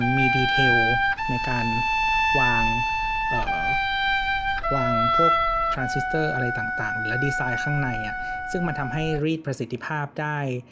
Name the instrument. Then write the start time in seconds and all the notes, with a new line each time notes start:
oboe
0.00 G5
1.17 A5
3.46 G5
4.62 E5
5.77 F#5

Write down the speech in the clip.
มีดีเทลในการวางเอ่อวางพวกทรานซิสเตอร์อะไรต่างๆ และดีไซน์ข้างในอะซึ่งมันทำให้รีดประสิทธิภาพได้